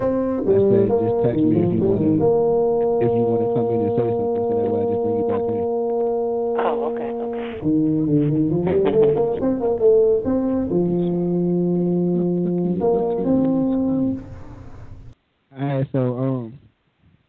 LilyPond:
\new Staff \with { instrumentName = "tuba" } { \time 4/4 \tempo 4 = 136 c'4 g4 ais4 dis8 f8 | g8 dis8 ais2.~ | ais1~ | ais1~ |
ais4~ ais16 dis4 d8 dis8 f8 g16~ | g16 a8 ais8 c'8 ais8 a4 c'8.~ | c'16 f2.~ f8.~ | f4 ais4 c'2 | }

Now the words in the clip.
I said just text me if you wanna if you wanna come in and say something, so that way I just bring you back in. Oh, okay, okay. All right. okay. How fucking you go to screen? All right, so um,